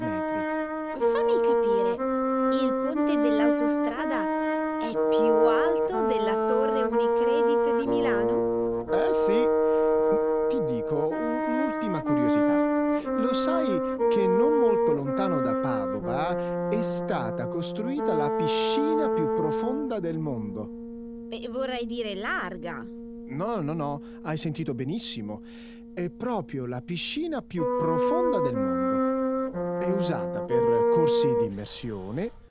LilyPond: \new Staff \with { instrumentName = "bassoon" } { \time 4/4 \tempo 4 = 61 dis'4 ais4 c'4 d'4 | dis'4 dis4 a4 ais4 | ais,4 dis2~ dis16 dis'8.~ | dis'16 d'4 c'4 ais4 c'8.~ |
c'16 f2 a4.~ a16~ | a16 ais2.~ ais8.~ | ais1 | b4 c'4 f4 ais4 | }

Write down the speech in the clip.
metri. Fammi capire, il ponte dell'autostrada è più alto della torre Unicredit di Milano? Eh sì. Ti dico un- un'ultima curiosità. Lo sai che non molto lontano da Padova è stata costruita la piscina più profonda del mondo? E vorrei dire larga. No, no, no, hai sentito benissimo. È proprio la piscina più profonda del mondo. È usata per corsi di immersione,